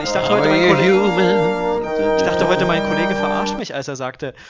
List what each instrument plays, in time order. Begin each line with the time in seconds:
0.00 bassoon G#3, trombone D#4, horn C5, violin F5
0.91 bassoon A#3, trombone D4, horn A#4
1.79 bassoon D#3, trombone D#4, violin G5
2.27 bassoon F3
2.71 bassoon G3
3.14 trombone D4